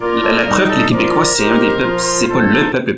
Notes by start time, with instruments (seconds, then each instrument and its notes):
0.00 bassoon A#3, clarinet F4, oboe A#4, flute D5
0.21 bassoon A3
0.46 bassoon G3, clarinet D#4, flute D#5
0.68 oboe A4
0.89 bassoon F3, clarinet F4, oboe A#4, flute D5
1.36 bassoon D#3, clarinet G4, flute C5
1.79 bassoon F3, clarinet F4
2.29 bassoon F2, oboe A4
2.51 clarinet D#4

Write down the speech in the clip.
La, la preuve que les Québécois, c'est un des peuples, c'est pas le peuple le